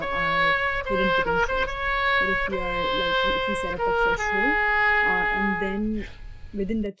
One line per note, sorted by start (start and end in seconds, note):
0.00 0.83 C#5
0.85 1.25 C5
1.25 1.46 A#4
1.48 1.66 C5
1.66 2.49 C#5
2.51 3.76 C5
3.78 4.17 A#4
4.17 5.84 G#4